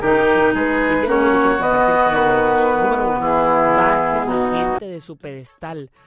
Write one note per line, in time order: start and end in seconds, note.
0.00 0.54 D#3
0.00 1.06 D#4
0.00 0.54 G4
0.00 0.53 A#4
0.54 1.06 G#3
0.54 1.07 G#4
0.54 1.10 B4
1.06 1.59 A#3
1.06 1.58 C#4
1.06 3.19 F#4
1.06 1.62 C#5
1.58 4.76 B3
1.58 2.11 B3
1.58 2.15 D#5
2.11 3.17 D#3
2.11 3.21 B4
3.19 4.23 E3
3.19 4.26 E4
3.19 4.29 G#4
4.23 4.76 B2
4.23 4.79 D#4
4.23 4.79 F#4